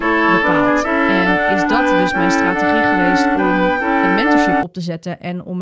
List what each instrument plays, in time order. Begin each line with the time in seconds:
0.00 bassoon A3, clarinet E4, oboe A4, flute C#5
0.41 bassoon B3, clarinet D4, flute D5
0.65 oboe G#4
0.83 bassoon C#4, clarinet E4, oboe A4, flute E5
1.25 bassoon D4, clarinet D4, flute F#5
1.67 bassoon B3, oboe B4, flute G5
2.12 bassoon C#4, clarinet E4, oboe A4
2.53 clarinet D4, bassoon D4, flute F#5
3.00 bassoon C#4
3.37 bassoon B3, oboe B4, flute G5
3.79 bassoon C#4, clarinet E4, oboe A4
4.21 clarinet D4, bassoon D4, flute F#5
4.43 clarinet C#4